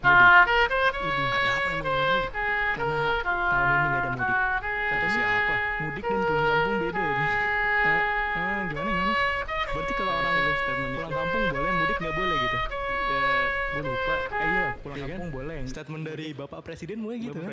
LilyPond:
\new Staff \with { instrumentName = "oboe" } { \time 4/4 \tempo 4 = 130 f'4 ais'8 c''8 cis''2 | c''4 gis'4 ais'4 f'4~ | f'4 fis'4 gis'2~ | gis'4 ais'2 gis'4~ |
gis'2. cis''4~ | cis''8 dis''8 cis''2. | c''4 cis''4 dis''4. cis''8~ | cis''2 c''4 gis'4 | }